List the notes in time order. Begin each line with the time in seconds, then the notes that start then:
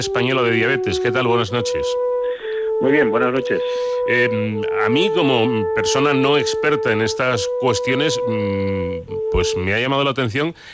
0.00 G4
0.25 F#4
1.48 B4
2.40 A4
3.32 B4
4.51 A4
7.25 B4
9.07 A4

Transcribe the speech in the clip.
Española de Diabetes, ¿qué tal? Buenas noches. Muy bien, buenas noches. Eh, a mí, como persona no experta en estas cuestiones, mm, pues me ha llamado la atención,